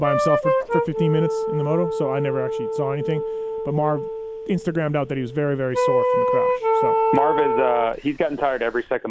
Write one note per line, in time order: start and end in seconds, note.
0.00 0.42 D5
0.42 0.64 C5
0.68 0.87 A#4
0.87 5.72 A4
5.72 6.59 B4
6.59 7.92 A4